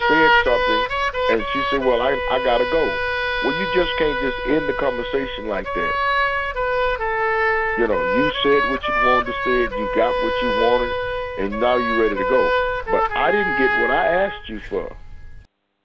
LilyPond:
\new Staff \with { instrumentName = "oboe" } { \time 4/4 \tempo 4 = 133 ais'4 b'4 cis''8 b'8 cis''4 | b'1~ | b'1~ | b'8 cis''2 b'4 a'8~ |
a'4. b'4 cis''4 d''8~ | d''8 cis''4 b'2~ b'8~ | b'4. cis''4. b'4~ | b'8 a'8 gis'2. | }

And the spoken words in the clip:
said something, and she said, "Well, I I gotta go." Well, you just can't just end the conversation like that. You know, you said what you wanted to say, you got what you wanted, and now you're ready to go. But I didn't get what I asked you for.